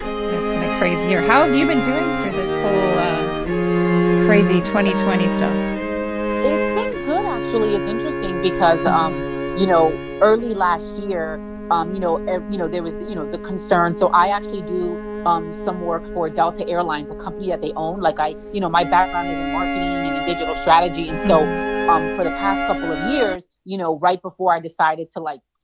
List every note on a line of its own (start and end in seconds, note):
0.00 1.16 G#3
0.00 1.13 C4
0.00 2.28 G#4
0.00 1.15 D#5
1.13 2.31 C#3
1.13 1.71 C#4
1.13 2.30 F5
1.74 2.31 C4
2.30 3.46 D#3
2.30 3.46 A#3
2.30 3.46 G4
2.30 3.45 D#5
3.46 4.61 F3
3.46 4.61 F4
3.46 4.62 G#4
3.46 5.75 C#5
4.61 5.78 G3
4.61 6.91 D#4
4.61 5.77 A#4
5.75 6.92 G#3
5.75 23.36 G#4
5.75 6.91 C5
6.92 10.38 C#3
6.92 10.39 F4
6.92 10.37 C#5
10.37 18.75 G#3
10.37 18.75 C4
10.37 18.73 D#5
18.76 21.06 C#4
18.76 21.07 C#4
18.76 21.06 F5
21.06 22.21 G#3
21.06 22.20 C4
21.06 22.23 G#5
22.20 23.36 C#4
22.20 22.79 C#4
22.20 22.78 F5
22.78 23.36 D#4
22.78 23.36 F#5